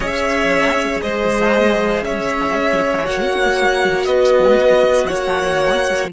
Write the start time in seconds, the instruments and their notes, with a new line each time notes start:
0.00 cello C#4, viola G#4, violin C#5 E5
1.01 cello G#3, violin C5 D#5
2.01 cello C#4, violin C#5 E5
3.04 cello A#3, viola F#4, violin F#5
4.05 cello B3, violin B4 D#5
5.06 cello A#3, violin C#5 F#5